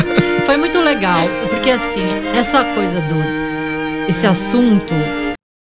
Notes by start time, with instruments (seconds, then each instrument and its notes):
0.00 cello D4, viola F4, violin A#4
0.06 violin F5
0.51 cello D#4, viola D#4, violin G5
0.77 cello D4
1.02 cello C4, violin C5
1.25 cello A#3
1.49 cello G#3, violin F5
1.72 cello A#3, viola D4, violin A#4
1.93 viola D#4, violin D#5
2.01 cello G3
2.21 cello G#3, violin C5 F5
2.44 cello A#3, viola D4, violin A#4
2.92 cello D#3, viola D#4, violin G5
4.14 cello F3
4.37 cello G3
4.64 cello G#3
4.86 cello A#3, viola D4, violin F5
5.13 violin G#4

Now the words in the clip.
foi muito legal, porque assim, essa coisa do. Esse assunto.